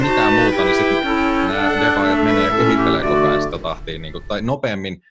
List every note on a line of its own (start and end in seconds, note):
0.00 0.53 D#4
0.00 0.52 F#4
0.00 0.25 C5
0.00 0.51 A5
0.27 1.02 B4
0.51 1.03 E4
0.51 1.02 G4
0.51 1.51 G5
1.03 1.50 C#4
1.03 1.52 E4
1.03 2.28 A4
1.50 2.00 D4
1.50 2.52 D4
1.50 2.03 F#5
2.01 2.49 A3
2.01 3.01 E5
2.28 2.51 B4
2.49 2.99 A2
2.49 3.00 C#4
2.49 2.76 A4
2.76 3.01 G4
3.00 3.54 D3
3.00 3.50 A3
3.00 3.53 F#4
3.00 3.51 D5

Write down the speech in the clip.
mitään muuta, niin sitten nämä devaajat menee ja kehittelee koko ajan sitä tahtia, niin kuin, tai nopeammin